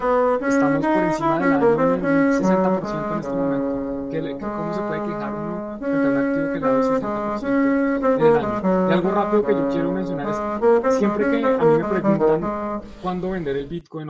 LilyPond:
\new Staff \with { instrumentName = "bassoon" } { \time 4/4 \tempo 4 = 150 b4 cis'4 dis'4 e'8 cis'8 | ais8 c'8 cis'4 fis4 gis4 | cis2. gis4~ | gis2~ gis8 cis'4.~ |
cis'8 c'4 gis4 cis'4. | c'8 ais8 gis8 fis4 gis4 cis8~ | cis4. gis4 ais8 c'8 gis8 | cis'8 c'8 ais8 gis8 g8 dis8 gis4 | }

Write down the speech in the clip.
estamos por encima del año en el, un 60% en este momento. ¿Qué, ¿Cómo se puede quejar uno frente a un activo que le ha dado el 60% en el año? Y algo rápido que yo quiero mencionar es, siempre que a mí me preguntan cuándo vender el Bitcoin